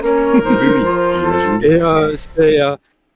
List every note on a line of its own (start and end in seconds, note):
0.00 0.79 A#3
0.00 0.39 C#4
0.00 1.21 A#4
0.00 0.43 C#5
0.42 0.81 D#4
0.42 1.61 C5
0.81 1.59 F3
0.81 1.60 F4
1.23 1.62 A4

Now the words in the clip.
Oui, oui, j'imagine bien. euh, c'est, euh,